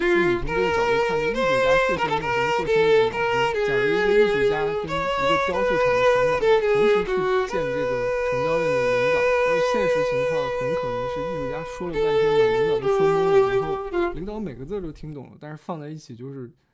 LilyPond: \new Staff \with { instrumentName = "violin" } { \time 4/4 \tempo 4 = 136 f'4 ais'2 c''4~ | c''8 ais'16 a'16 ais'4 a'4 ais'4 | gis'2. cis''4~ | cis''8 b'2 a'8 gis'4 |
fis'4 b'2.~ | b'1~ | b'2. a'4~ | a'4 g'2~ g'8 f'8 | }